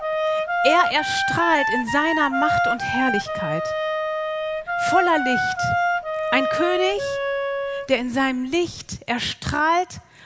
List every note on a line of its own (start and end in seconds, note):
0.00 0.46 D#5
0.46 0.92 F5
0.95 1.38 G5
1.38 1.84 A5
1.86 2.31 A#5
2.31 2.77 F5
2.77 3.23 G5
3.25 4.63 D#5
4.66 5.11 F5
5.11 5.55 F#5
5.55 6.01 F5
6.02 6.94 D#5
6.96 7.88 C#5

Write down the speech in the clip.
Er erstrahlt in seiner Macht und Herrlichkeit, voller Licht. Ein König, der in seinem Licht erstrahlt